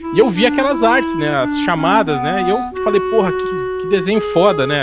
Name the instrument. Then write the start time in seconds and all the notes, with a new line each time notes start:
clarinet
0.00 E4
0.32 D4
0.68 E4
1.37 D4
1.72 C#4
2.04 B3
2.71 F#4
4.10 G#4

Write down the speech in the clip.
E eu vi aquelas artes, né? As chamadas, né? E eu falei, porra, que, que desenho foda, né?